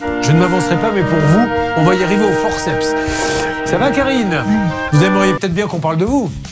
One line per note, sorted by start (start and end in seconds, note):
0.00 0.51 A#2
0.00 0.97 D4
0.00 4.68 A#4
0.00 0.96 F5
0.51 0.72 A#3
0.72 0.97 G#3
0.97 1.48 G3
0.97 1.71 D#4
0.97 1.46 D#5
1.47 1.97 A#3
1.47 1.96 F5
1.74 1.96 D4
1.96 4.42 D#3
1.96 4.91 D#4
1.96 5.38 G5
4.42 4.91 D#4
4.68 4.91 C5
4.91 5.38 B3
4.91 5.38 D4
4.91 5.38 D5